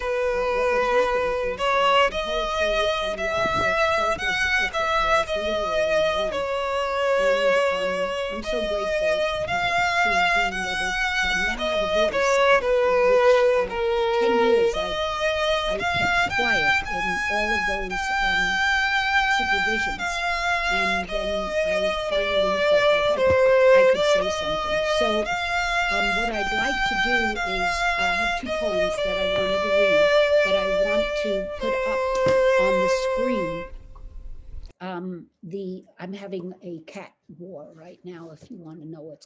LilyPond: \new Staff \with { instrumentName = "violin" } { \time 4/4 \tempo 4 = 57 b'4. cis''8 dis''4 e''4 | fis''8 e''8 dis''4 cis''2 | dis''4 f''4 fis''4 dis''8 cis''8 | b'4 ais'4 dis''4 f''8 g''8 |
gis''4 g''2 f''4 | dis''4 d''4 c''8. d''16 dis''4 | f''4 g''4 f''4 dis''8 d''8~ | d''2 c''2 | }